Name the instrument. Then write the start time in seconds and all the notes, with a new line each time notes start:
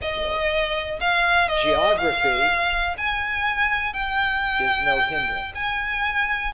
violin
0.01 D#5
1.00 F5
1.48 D#5
1.97 F5
2.97 G#5
3.93 G5
5.54 G#5